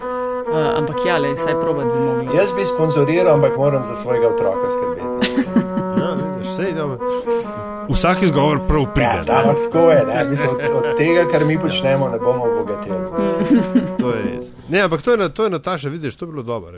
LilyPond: \new Staff \with { instrumentName = "bassoon" } { \time 4/4 \tempo 4 = 133 b4 ais4 b4 e4 | ais4 b2 ais4 | gis4 ais4 b4 b,4 | fis2.~ fis8 b8 |
ais8 gis4 fis2 gis8~ | gis8 ais4 c'4 cis'8 b8 ais8~ | ais8 b4 fis4. b8 ais8 | gis8 fis8 e4 fis4 b,4 | }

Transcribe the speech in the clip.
Uh, ampak ja, le, saj probat bi mogla. Jaz bi sponzoriral, ampak moram za svojega otroka skrbeti. No, ja, vidiš, sej, Vsak izgovor prav pride. Ja, da, tako je. Mislim, od, od tega, kar mi počnemo, ne bomo obogatili. to je res. Ne, ampak to je, to je Nataša, vidiš, to je bilo dobro.